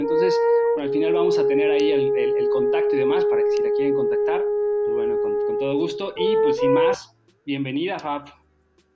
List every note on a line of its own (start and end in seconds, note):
0.00 0.81 A#4
0.81 6.15 G#4
6.16 6.57 A4
6.57 6.94 B4